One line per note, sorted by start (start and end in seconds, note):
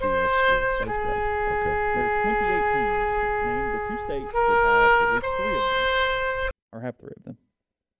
0.00 0.86 C5
0.86 4.33 G#4
4.33 5.20 A#4
5.22 6.51 C5